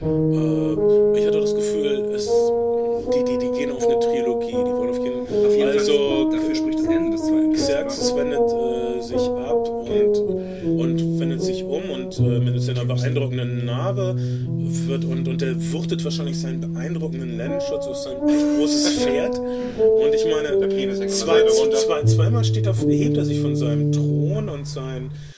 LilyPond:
\new Staff \with { instrumentName = "tuba" } { \time 4/4 \tempo 4 = 79 dis4 gis2 ais4 | b4 ais4 b4 gis4 | dis'4 e'8 dis'8 cis'8 b8 ais4 | b8 ais8 gis8 fis8 e4 fis4 |
b,2. e4~ | e2. cis'4 | d'4 b4 a4 g4 | a4 a,4 d2 | }